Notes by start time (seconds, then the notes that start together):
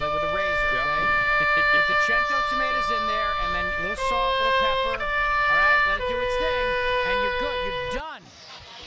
0.00 D5
3.97 C5
4.99 D5
5.99 B4